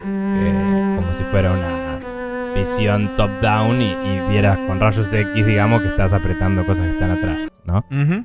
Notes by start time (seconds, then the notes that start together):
0.02 G3
1.00 C4
2.02 B3
3.01 C4
5.00 D4
6.02 D#4